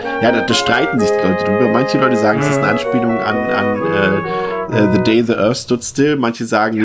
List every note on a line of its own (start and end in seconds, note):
0.00 0.23 A#3
0.00 0.25 C#4
0.00 0.50 A#4
0.00 0.51 G5
0.25 0.49 C4
0.25 0.48 D#4
0.48 0.93 C#4
0.48 0.71 F4
0.48 0.73 G#4
0.48 0.98 F5
0.73 0.97 G4
0.73 0.96 A#4
0.93 2.34 G#3
0.93 2.84 G#4
0.93 2.38 C5
0.93 2.38 D#5
2.38 2.62 C#4
2.38 3.32 C#5
2.38 2.83 E5
2.63 2.82 B3
2.82 3.29 A#3
2.82 3.78 F#4
2.82 3.06 F#5
3.08 3.29 E5
3.29 3.78 B3
3.29 4.23 B4
3.29 3.75 D#5
3.75 4.25 E3
3.75 4.23 G#4
3.75 4.69 C#5
4.23 4.71 F#3
4.23 4.46 F#4
4.23 4.70 A#4
4.49 4.70 E4
4.70 5.17 B2
4.70 5.17 D#4
4.70 5.18 F#4
4.70 5.18 B4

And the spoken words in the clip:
ja, da, da streiten sich die Leute drüber. Manche Leute sagen, mm. es ist eine mhm. Anspielung an, an äh, äh, The Day the Earth Stood Still. Manche sagen, ja.